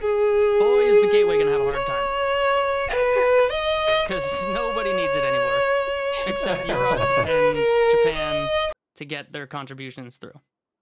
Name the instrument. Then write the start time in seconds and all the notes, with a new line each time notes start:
violin
0.00 G#4
1.73 C#5
2.91 B4
3.49 D#5
4.09 C#5
6.72 B4
6.97 C#5
7.26 B4
7.54 A#4
8.14 D#5